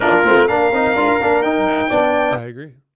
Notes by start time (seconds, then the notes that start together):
0.00 A#3 D4 F4 A#4
0.24 A3 C4
0.47 A#3 D4 A#4 F5
0.71 C4 D#4
0.94 D4 F4
1.21 A#3 D4
1.41 D#4 G5
1.89 B3 D4 D5